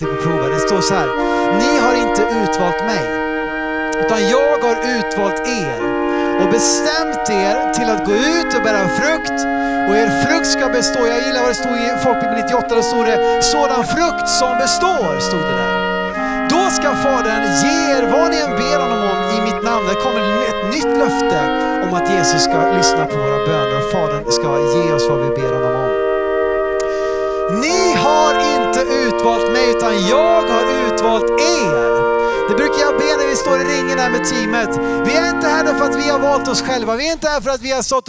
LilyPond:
<<
  \new Staff \with { instrumentName = "flute" } { \time 4/4 \tempo 4 = 52 dis''4 f''4 g''2~ | g''4 gis''4 fis''4 gis''4 | f''4 dis''4 f''4 fis''4 | f''4 dis''2 f''4~ |
f''4 dis''4 fis''4 f''4 | dis''4 d''4 dis''2 | f''4 d''4 dis''4 d''4 | c''2 ais'2 | }
  \new Staff \with { instrumentName = "oboe" } { \time 4/4 ais'1~ | ais'2. gis'4~ | gis'2. ais'4 | f'4 ais'4 gis'2 |
cis''4 c''4 ais'4 gis'8 ais'8 | c''4 ais'2. | c''4 ais'4 c''4 ais'4~ | ais'4 a'4 f'2 | }
  \new Staff \with { instrumentName = "clarinet" } { \time 4/4 g'4 f'4 dis'2~ | dis'4 f'4 dis'2 | cis'1~ | cis'2 c'4 cis'4 |
gis'2 cis'8 dis'8 f'8 g'8 | gis'4 f'4 g'2 | f'1 | g'4 f'8 dis'8 cis'2 | }
  \new Staff \with { instrumentName = "bassoon" } { \time 4/4 dis'4 d'4 dis'4 dis4 | dis'4 d'4 dis'4 c'4 | cis'2 c'4 ais4 | gis4 fis4 gis4 cis8 dis8 |
f8 fis8 gis4 ais8 c'8 cis'4 | gis4 ais4 dis2 | a4 ais4 a4 ais4 | dis4 f4 ais,2 | }
>>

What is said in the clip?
ni på prov Det står så här, ni har inte utvalt mig, utan jag har utvalt er och bestämt er till att gå ut och bära frukt. Och er frukt ska bestå. Jag gillar vad det stod i Folkbibeln 98. Där stod det sådan frukt som består. Stod det där. Då ska Fadern ge er vad ni än ber honom om i mitt namn. Det kommer ett nytt löfte om att Jesus ska lyssna på våra böner och Fadern ska ge oss vad vi ber honom om. Ni har inte utvalt mig utan jag har utvalt er. Det brukar jag be när vi står i ringen här med teamet. Vi är inte här därför att vi har valt oss själva. Vi är inte här för att vi har stått